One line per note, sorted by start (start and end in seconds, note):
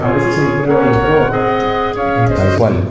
0.00 0.65 C#3
0.00 0.63 F4
0.00 0.67 G#4
0.00 0.65 C#5
0.63 1.29 A#3
0.63 0.95 C#4
0.63 1.32 C#5
0.63 1.94 F#5
1.00 1.31 A#4
1.29 1.94 C4
1.29 2.43 G#4
1.29 1.95 D#5
1.95 2.58 C#4
1.95 2.27 C#5
1.95 2.28 F5
2.28 2.58 C5
2.28 2.58 D#5
2.46 2.58 F#4